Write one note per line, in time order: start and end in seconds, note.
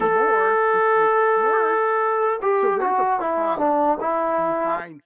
0.00 2.40 A4
2.41 2.80 G4
2.80 3.20 F#4
3.20 3.57 E4
3.57 3.97 D4
4.00 4.80 E4